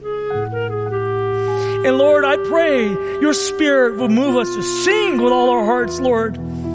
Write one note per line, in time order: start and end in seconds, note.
0.00 0.47 G#4
0.52 0.69 A#4
0.69 0.90 G#4
0.90 4.18 G4
4.25 6.12 F4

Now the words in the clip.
And Lord, I pray your spirit will move us to sing with all our hearts, Lord.